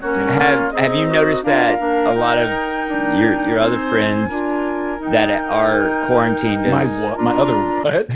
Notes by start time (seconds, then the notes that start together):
0.00 A#3 C#4 F#4 C#5
0.37 F4
0.70 C4 D#4 G#4 D#5
1.07 F#4
1.42 D4 F4 A#4 F5
1.77 A#3 D4
2.14 D#4 G5
2.87 D4
3.58 C4 C5 G#5
4.28 D4 F4 A#4
4.98 D#4 G5
5.70 D#3
6.43 D#4
6.80 G#5
7.14 D4 F4 A#5